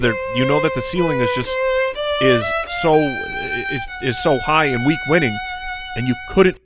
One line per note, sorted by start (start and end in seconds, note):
0.01 0.95 C5
0.95 1.43 B4
1.45 1.94 C5
1.95 2.41 D5
2.41 2.65 E5
2.67 2.91 F5
2.92 3.87 G5
3.87 6.53 F#5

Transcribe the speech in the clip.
they're you know that the ceiling is just is so is is so high in week winning, and you couldn't